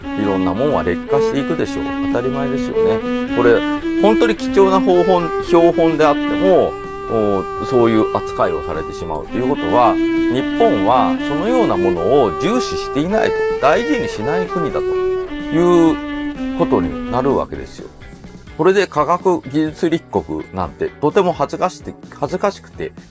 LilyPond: \new Staff \with { instrumentName = "viola" } { \time 4/4 \tempo 4 = 110 cis'4 b4 a8 b8 cis'4 | b4 a8 b8 cis'8 d'8 e'4 | c'4 a'8 g'8 f'8 e'8 d'4 | g'1~ |
g'4 c'8 d'8 e'4 d'4 | c'8 d'8 e'8 f'8 g'2 | a'4 ais'4 a'8 g'8 fis'4 | d'2 c'4 b4 | }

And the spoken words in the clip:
いろんなもんは劣化していくでしょう。当たり前ですよね。これ、本当に貴重な標本、標本であっても、そういう扱いをされてしまうということは、日本はそのようなものを重視していないと、大事にしない国だということになるわけですよ。これで科学技術立国なんてとても恥ずかして、恥ずかしくて